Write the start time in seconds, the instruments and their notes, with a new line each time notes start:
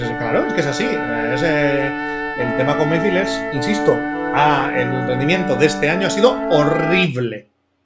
0.00 bassoon D3, clarinet D4, oboe A4, flute F#5
2.34 bassoon A2, clarinet C#4, flute E5
3.52 bassoon D3, clarinet D4, flute F#5
4.11 bassoon E3
4.74 bassoon F#3
5.29 bassoon G3
5.87 bassoon A3, clarinet C#4, flute E5
6.48 oboe G4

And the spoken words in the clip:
claro, es que es así. Es, eh, el tema con Mayfield es, insisto, ah, el rendimiento de este año ha sido horrible.